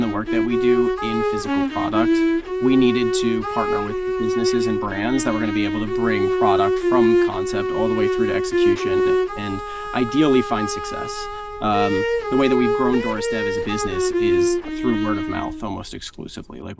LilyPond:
\new Staff \with { instrumentName = "viola" } { \time 4/4 \tempo 4 = 123 dis'8 e'8 fis'4 gis'4 cis'8 dis'8 | e'4 fis'2 gis'4 | fis'2 dis'2 | fis'2 f'4 fis'4~ |
fis'4. f'8 fis'4 gis'4~ | gis'1 | ais'4 gis'4. ais'16 b'16 ais'4 | gis'8 fis'8 f'4 dis'2 | }